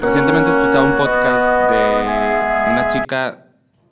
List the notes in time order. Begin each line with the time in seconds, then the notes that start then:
0.00 A#3 C#4 F#4 C#5
1.00 B3 D#5
2.03 G#3 G#4 E5